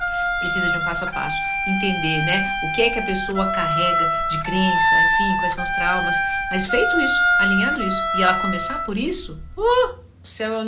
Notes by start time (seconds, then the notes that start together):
0.00 F5
1.12 G5
3.34 E5
4.44 A5
5.57 G5
6.68 F5
7.78 E5